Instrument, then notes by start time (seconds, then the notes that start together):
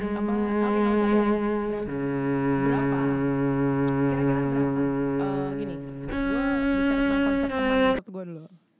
cello
0.00 G#3
1.86 C#3
6.12 C#4
7.50 C4